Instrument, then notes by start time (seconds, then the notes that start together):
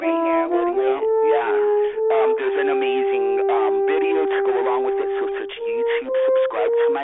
horn
0.01 E4
0.49 F4
0.73 G4
0.98 A4
1.44 G#4
1.93 A4
2.41 G4
5.56 A#4
6.05 C5
6.55 A#4